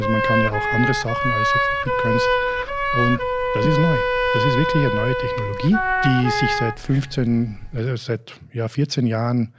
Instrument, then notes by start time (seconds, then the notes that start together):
oboe
0.00 C5
0.51 G#4
1.07 C#5
1.86 B4
2.66 C#5
3.18 B4
5.71 F#4
6.23 G#4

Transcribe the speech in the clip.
Also man kann ja auch andere Sachen als jetzt Bitcoins. Und das ist neu. Das ist wirklich eine neue Technologie, die sich seit 15, also seit ja, 14 Jahren